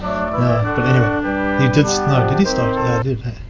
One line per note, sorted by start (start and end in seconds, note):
0.00 0.30 F#3
0.00 0.61 A3
0.00 0.31 D4
0.00 1.21 D5
0.30 0.60 E3
0.30 0.62 E4
0.61 1.23 D3
0.61 1.82 D4
0.61 1.22 F#4
1.22 2.12 G3
1.22 1.82 G4
1.22 1.82 B4
1.82 2.44 B3
1.82 2.42 D4
1.82 2.43 G4
2.12 2.41 F3
2.41 3.02 D#3
2.41 3.02 C4
2.41 2.74 G4
2.41 3.02 C5
2.74 3.02 A4